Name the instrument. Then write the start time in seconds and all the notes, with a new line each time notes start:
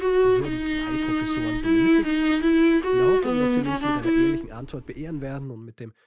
viola
0.00 F#4
0.44 D#4
1.63 E4
2.03 D#4
2.41 E4
2.83 F#4
3.23 B3
3.64 C#4
3.81 D4
4.03 E4